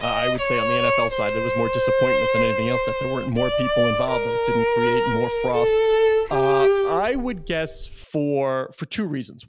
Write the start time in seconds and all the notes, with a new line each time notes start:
0.00 D#5
0.38 C#5
1.09 C5
3.36 D5
4.07 A#4
5.53 A4
6.30 G4